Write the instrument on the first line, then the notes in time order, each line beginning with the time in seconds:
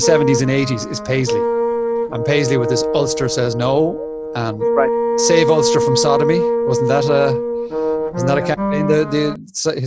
bassoon
0.00 A#3
0.40 G#3
1.25 A#3
2.08 D#3
4.58 A#3
7.69 D#3
8.12 F3
8.55 G3
8.96 G#3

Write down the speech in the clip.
seventies and eighties is Paisley, and Paisley with his Ulster says no and right. Yeah. save Ulster from sodomy. Wasn't that a wasn't that a campaign? The the